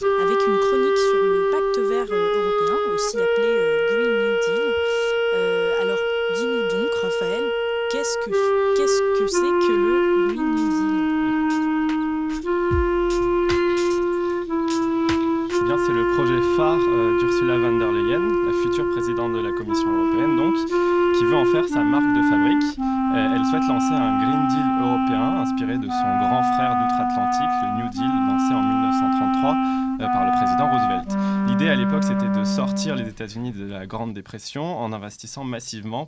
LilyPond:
\new Staff \with { instrumentName = "clarinet" } { \time 4/4 \tempo 4 = 58 g'2 gis'4 ais'4~ | ais'1 | g'4 f'4 dis'2 | f'2 e'4 f'4~ |
f'2. e'4 | f'4 d'4 c'2~ | c'4 b2 c'4~ | c'4 b4 g2 | }